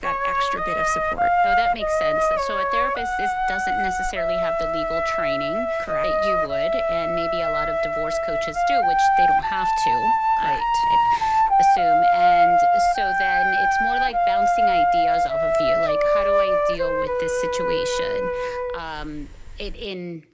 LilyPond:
\new Staff \with { instrumentName = "flute" } { \time 4/4 \tempo 4 = 102 cis''4 dis''4 f''4 dis''4 | cis''4 fis''2 e''4~ | e''2 dis''4 e''4~ | e''2~ e''8 f''8 g''4 |
a''2 ais''4 a''8 g''8 | f''2 g''2 | f''2 e''4 d''4~ | d''8 c''8 b'2. | }